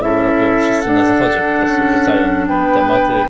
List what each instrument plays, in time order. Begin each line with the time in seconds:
0.00 bassoon C#4, clarinet E4, oboe A4, flute E5
0.81 clarinet D4, bassoon D4, flute F#5
1.67 bassoon C#4
2.47 bassoon B3, oboe B4, flute G5